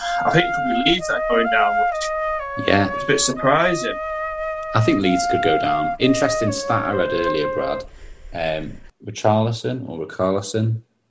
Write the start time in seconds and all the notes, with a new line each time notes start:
0.00 F5
0.98 D#5
1.44 F5
1.92 D#5
2.39 C#5
3.35 D#5
5.02 F5
6.00 D#5
6.47 C#5
6.92 C5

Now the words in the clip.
I think it could be Leeds that are going down, which Yeah, is a bit surprising. I think Leeds could go down. Interesting stat I read earlier, Brad. Um, Richarlison or Richarlison,